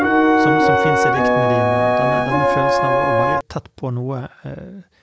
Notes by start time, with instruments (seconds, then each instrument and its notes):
0.00 tuba D#4, trombone F#4, horn A#4, trumpet F#5
0.59 tuba C#4
1.14 tuba B3, horn D#5, trumpet G#5
2.29 tuba C#4, trombone F4, horn C#5